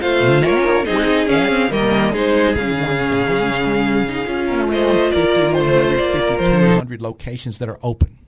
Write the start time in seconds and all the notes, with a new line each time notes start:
0.00 A3 F4 C5 F5
0.42 A#3 A#4 C#5
0.85 C4 D#4 G#4 D#5
1.26 C#4 F5
1.49 C4
1.70 G3 A#3 A#4 D#5
2.12 G#3 D#4 G#4 C5
2.55 C#3 C#4 F5
4.08 D#4
4.25 C#4 F4
4.45 A#4
4.68 A3 C5 D#5
5.11 A#3 A#4 D5
5.52 A3 C5
5.96 A#3 D5
6.20 A#4
6.37 F3 C5
6.60 D#4 A4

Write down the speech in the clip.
Now we're at about 41,000 screens and around 5,100, 5,200 locations that are open.